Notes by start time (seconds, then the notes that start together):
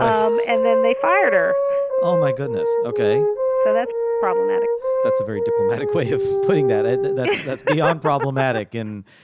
0.00 A#4
0.47 C5
0.96 C#5
1.89 C5
2.43 A#4
2.89 G#4
3.35 C5
3.84 A#4
4.80 C5
5.32 A#4
5.78 G#4
6.04 G4